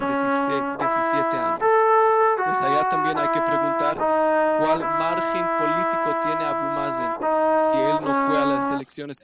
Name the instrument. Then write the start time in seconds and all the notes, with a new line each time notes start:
trombone
0.00 C#4
0.80 E4
1.60 A4
2.37 F#4
3.15 E4
3.99 D#4
4.80 E4
7.22 D#4
8.02 C#4